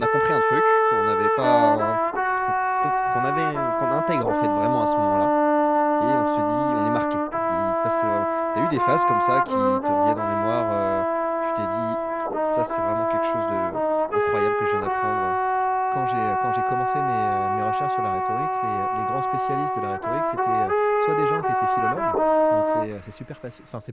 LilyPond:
\new Staff \with { instrumentName = "trombone" } { \time 4/4 \tempo 4 = 84 a'2 d'8 e'8 fis'4~ | fis'4 e'4 d'2~ | d'2~ d'16 e'4.~ e'16~ | e'16 f'4 c'8 d'8 e'4.~ e'16~ |
e'4~ e'16 dis'8 e'4. dis'8 gis'16~ | gis'8. fis'2.~ fis'16~ | fis'1 | e'8 fis'8 gis'4 fis'8. e'16 dis'4 | }